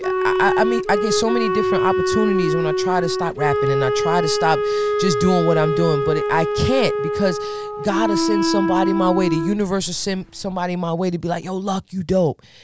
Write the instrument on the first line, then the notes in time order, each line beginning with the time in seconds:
clarinet
0.00 F#4
0.84 G#4
1.24 F#4
3.35 G#4
7.89 E4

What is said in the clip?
I, I- mean, I get so many different opportunities when I try to stop rapping and I try to stop just doing what I'm doing, but it, I can't because God will send somebody my way. The universe will send somebody my way to be like, "Yo, luck, you dope,"